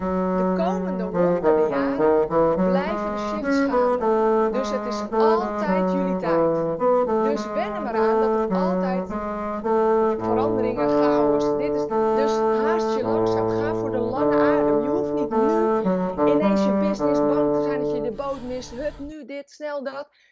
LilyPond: \new Staff \with { instrumentName = "bassoon" } { \time 4/4 \tempo 4 = 106 fis2 f8 dis8 cis8 dis8 | e8 fis8 gis4 cis'8 b8 a4 | gis4 a8 gis8 fis4 e4 | b8 a8 gis4 a4 fis4 |
gis4 a4 a,4 d4~ | d4 a2 a,4~ | a,4 d2 a4 | fis8 d8 g4 d2 | }